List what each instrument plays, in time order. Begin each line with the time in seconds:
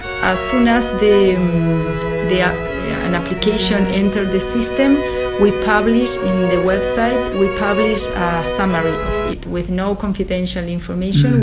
0.00 cello A#3, viola F#4, violin C#5 F#5
0.32 violin E5
0.65 cello B3, violin B4 D#5
1.31 cello E3, viola G#4, violin E5
2.67 cello C#4
3.31 cello F#3, viola F#4, violin A#4
3.96 cello B3, violin B4 D#5
5.96 cello A#3, violin C#5
6.03 violin C#5
6.67 cello B3, violin B4 D#5
7.32 cello A#3, violin C#5
7.98 cello B3, violin B4 D#5
8.65 cello A#3, viola G#4, violin E5
8.99 cello G#3